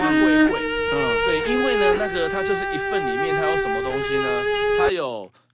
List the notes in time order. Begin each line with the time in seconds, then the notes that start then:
0.00 D#4
0.48 A#4
1.45 G#4
1.95 G4
3.91 G#4